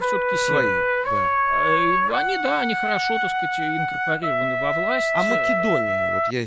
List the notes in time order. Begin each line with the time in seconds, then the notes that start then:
0.00 B4
1.04 C#5
2.12 F#5
4.22 E5